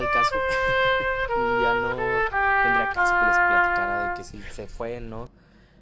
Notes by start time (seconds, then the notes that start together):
0.00 D5
0.31 C5
1.28 A#4
1.97 A4
2.31 G4
2.95 F4